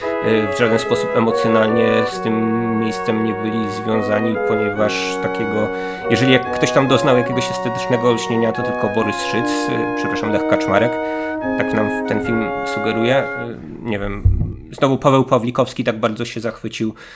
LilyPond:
<<
  \new Staff \with { instrumentName = "trumpet" } { \time 4/4 \tempo 4 = 142 e''2. cis''4 | d''4 cis''2.~ | cis''4~ cis''16 dis''4 f''4 fis''8.~ | fis''2.~ fis''16 gis''8.~ |
gis''4~ gis''16 ais''2~ ais''8.~ | ais''16 gis''2.~ gis''8.~ | gis''16 fis''2~ fis''8. gis''4~ | gis''8 fis''8 f''2. | }
  \new Staff \with { instrumentName = "horn" } { \time 4/4 b'4 cis''4 b'4 cis''4 | b'4 ais'2.~ | ais'4~ ais'16 b'2 ais'8.~ | ais'2~ ais'16 cis''4 dis''8.~ |
dis''16 cis''2. ais'8.~ | ais'16 dis''4 cis''8 b'8 ais'4.~ ais'16~ | ais'2. gis'4~ | gis'1 | }
  \new Staff \with { instrumentName = "trombone" } { \time 4/4 gis'2. fis'4~ | fis'1~ | fis'2~ fis'16 gis'4 cis'8.~ | cis'2~ cis'16 fis'4.~ fis'16~ |
fis'16 f'4 fis'2~ fis'8.~ | fis'4~ fis'16 f'2~ f'8.~ | f'16 dis'2.~ dis'8.~ | dis'4 cis'2. | }
  \new Staff \with { instrumentName = "tuba" } { \time 4/4 e'8 dis'8 cis'4 gis4 ais4 | b4 fis2.~ | fis4~ fis16 b4 gis4 fis8.~ | fis2~ fis16 ais4 b8.~ |
b16 cis'4 fis2~ fis8.~ | fis16 b4 cis'4 d'4.~ d'16~ | d'16 dis'2~ dis'8. c'4~ | c'4 cis'2. | }
>>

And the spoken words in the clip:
e, w żaden sposób emocjonalnie z tym miejscem nie byli związani, ponieważ takiego, jeżeli jak ktoś tam doznał jakiegoś estetycznego olśnienia to tylko Borys Szyc, y, przepraszam, Lech Kaczmarek. Tak nam ten film sugeruje. Y, nie wiem, znowu Paweł Pawlikowski tak bardzo się zachwycił